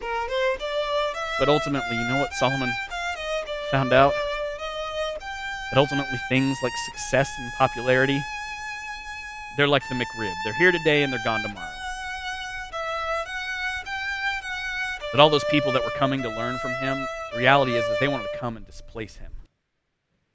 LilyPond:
\new Staff \with { instrumentName = "violin" } { \time 4/4 \tempo 4 = 104 ais'8 c''8 d''4 e''4 f''4 | g''4 f''8 dis''8 d''2 | dis''4 g''2 ais''4 | gis''1~ |
gis''4 a''2 g''4 | fis''2 e''4 fis''4 | g''4 fis''4 d''2 | e''2 d''2 | }